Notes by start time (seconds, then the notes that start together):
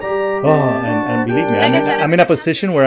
0.00 G3 G4 D5 A#5
0.41 C4 D#5 A5
0.84 D4 F#4 D5
1.07 C5
1.26 G3 D4 A#4 G5